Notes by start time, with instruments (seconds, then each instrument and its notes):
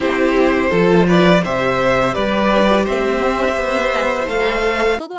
0.00 cello C4, viola E4, violin G4 C5
0.69 cello F3, viola F4, violin A4
1.06 violin B4 D5
1.43 cello C3, viola G4, violin C5 E5
2.14 cello G3, violin B4 D5
2.83 cello C4, violin C5 E5
3.56 cello B3
4.26 cello A3, viola A4, violin F5